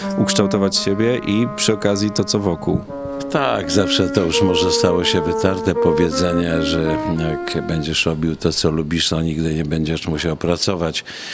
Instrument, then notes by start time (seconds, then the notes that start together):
bassoon
0.00 G3
0.73 G#3
2.86 C#3
3.59 C#4
4.31 A#3
5.00 A3
5.73 A#3
6.08 C4
6.46 C#4
6.84 D#4
7.14 F4